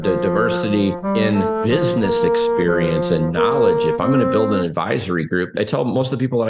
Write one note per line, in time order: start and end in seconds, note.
0.02 1.02 F3
1.02 1.33 G3
1.33 1.66 A3
1.68 2.00 F3
2.00 2.65 A#3
2.65 3.32 F3
3.35 3.99 A#3
3.99 4.65 C4